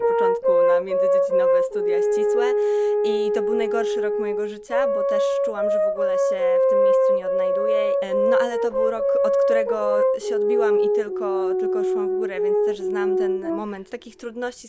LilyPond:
\new Staff \with { instrumentName = "horn" } { \time 4/4 \tempo 4 = 141 ais'4 c''4 cis''4 c''4 | gis'1~ | gis'2. cis''4~ | cis''4 dis''4 cis''4 c''4~ |
c''4 cis''2 c''4 | ais'8 c''8 cis''4.~ cis''16 ais'16 c''4 | gis'2 fis'2~ | fis'4 gis'4 fis'4. e'8 | }